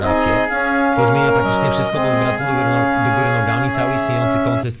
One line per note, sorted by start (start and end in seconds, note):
0.00 0.48 C4
0.00 0.49 D#4
0.00 0.97 G#4
0.00 0.48 D#5
0.48 1.92 C#4
0.48 0.95 C#4
0.48 1.42 F5
0.95 1.43 A#3
0.95 1.92 A#4
1.42 1.90 F#3
1.42 2.37 D#5
1.91 2.39 G#3
1.91 2.39 C4
1.91 4.63 G#4
2.37 4.18 C#3
2.37 4.63 C#4
2.37 3.68 F5
3.72 4.63 E5
4.18 4.63 C#4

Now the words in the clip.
rację. To zmienia praktycznie wszystko, bo wywraca do góry, no- do góry nogami cały istniejący koncept